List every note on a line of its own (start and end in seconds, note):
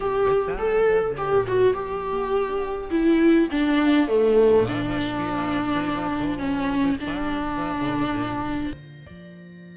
0.00 0.57 G4
0.57 1.16 A4
1.17 1.46 G4
1.47 1.73 F#4
1.73 2.90 G4
2.90 3.48 E4
3.51 4.08 D4
4.08 4.66 A3
4.68 6.38 D4
6.38 6.96 C#4
7.00 8.73 D4